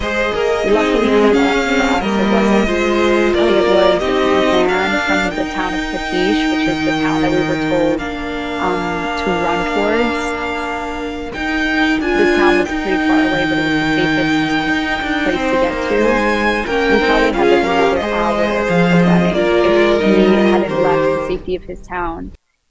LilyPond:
<<
  \new Staff \with { instrumentName = "violin" } { \time 4/4 \tempo 4 = 90 dis''2 f''4 dis''4~ | dis''4 d''4 dis''4 f''4 | g''1 | f''1~ |
f''4 g''4 gis''4 g''4~ | g''1 | gis''4 g''4 f''4 dis''4 | f''8 dis''8 d''4 dis''4 c''4 | }
  \new Staff \with { instrumentName = "violin" } { \time 4/4 c''8 ais'8 gis'2 ais'4 | c''4 ais'4 g'4 ais'4~ | ais'1~ | ais'1~ |
ais'1~ | ais'2. c''4~ | c''4 ais'4 gis'8 ais'8 c''4~ | c''4 ais'2. | }
  \new Staff \with { instrumentName = "viola" } { \time 4/4 gis'4 dis'8 c'8 cis'8 c'8 ais4 | f'2 dis'4 d'4 | dis'1 | d'1~ |
d'4 dis'4 f'4 dis'4~ | dis'1~ | dis'4 cis'8 dis'8 f'8 g'8 gis'4~ | gis'4 f'4 dis'8 f'8 g'4 | }
  \new Staff \with { instrumentName = "cello" } { \time 4/4 gis8 ais8 c'8 gis8 cis'4 g4 | gis4 ais4 c'4 d'4 | dis'2 dis2 | ais1~ |
ais4 dis'4 d'4 dis'4 | dis2 dis'8 d'8 c'8 ais8 | gis4 ais8 c'8 cis'4 gis4 | f4 ais8 gis8 g4 dis4 | }
>>